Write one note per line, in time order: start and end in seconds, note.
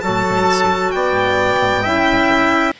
0.00 0.93 F#3
0.00 1.84 F#4
0.00 0.94 A4
0.00 0.91 A5
0.91 1.84 B3
0.91 1.82 D5
0.91 2.72 G5
1.82 2.72 C#4
1.82 2.72 E4
1.82 2.72 E5